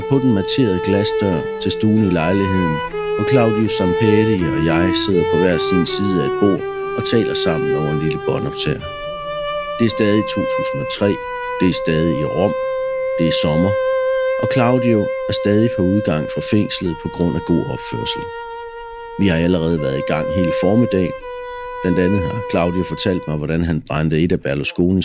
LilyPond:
\new Staff \with { instrumentName = "violin" } { \time 4/4 \tempo 4 = 82 a'2. b'4 | gis'4 a'4 e'4 a'8 g'8 | fis'4 g'2. | d''4. c''4. b'4 |
c''1~ | c''2. ais'4~ | ais'2. c''4~ | c''4 b'2. | }